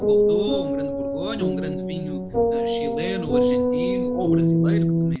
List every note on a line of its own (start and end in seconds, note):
0.00 0.46 G#3
0.46 1.39 C#4
1.39 2.33 F#3
2.34 3.27 A#3
3.29 4.23 B3
4.23 5.16 E3